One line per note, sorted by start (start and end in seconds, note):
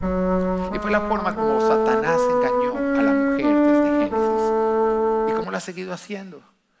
0.01 0.69 F#3
0.69 1.35 G#3
1.35 2.03 A3
2.04 2.72 B3
2.72 3.41 C#4
3.41 4.09 D4
4.10 5.44 A3